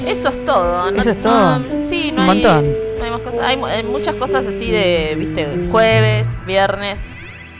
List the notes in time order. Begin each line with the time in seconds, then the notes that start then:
0.00 B3
0.81 G3
1.23 C4
1.69 D4
2.07 D#4
2.48 A3
3.30 A#3
3.81 G#3
4.26 G3
4.66 F3
5.06 D#3
5.51 F3
5.90 A#2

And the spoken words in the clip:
Eso es todo. Eso es todo. sí, no Un hay, montón. no hay más cosas. Hay, mu- hay muchas cosas así de, viste, jueves, viernes.